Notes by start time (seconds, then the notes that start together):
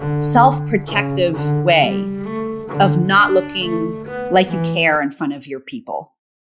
0.00 D3
0.90 C#3
1.36 D3
1.80 G3
2.24 A3
2.73 D3
3.17 D4
3.61 A3
4.06 B3
4.48 E3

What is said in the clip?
self protective way of not looking like you care in front of your people.